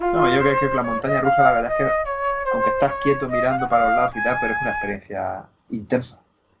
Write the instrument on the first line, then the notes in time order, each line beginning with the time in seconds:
flute
0.00 F4
0.39 C5
0.82 C#5
1.06 D#5
1.23 F5
1.67 D#5
2.05 C#5
2.45 C5
2.87 C#5
3.28 D#5
3.50 F5
3.58 F#5
3.70 F5
4.12 G#5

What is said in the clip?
No, yo creo que la montaña rusa la verdad es que aunque estás quieto mirando para los lados y tal, pero es una experiencia intensa.